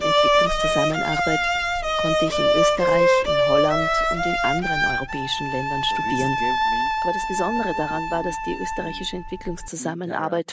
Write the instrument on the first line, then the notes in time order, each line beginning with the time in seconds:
violin
0.00 D5
0.46 D#5
0.93 F5
1.82 D#5
2.31 D5
2.78 C5
3.25 D5
3.70 E5
4.16 F5
4.61 G5
5.07 A5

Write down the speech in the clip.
Entwicklungszusammenarbeit konnte ich in Österreich, in Holland und in anderen europäischen Ländern studieren. Aber das Besondere daran war, dass die österreichische Entwicklungszusammenarbeit